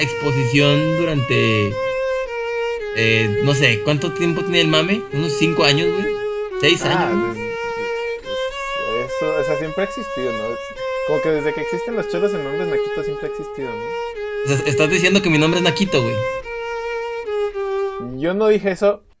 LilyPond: \new Staff \with { instrumentName = "violin" } { \time 4/4 \tempo 4 = 106 ais'4 c''4 cis''4 c''4 | ais'4 gis'2 g'4~ | g'4 gis'2~ gis'8 fis'8 | f'4 ais'4. c''8 cis''4 |
c''4 cis''2 c''4 | ais'4 gis'2. | ais'4 gis'2 ais'4 | c''4 ais'4. gis'8 g'4 | }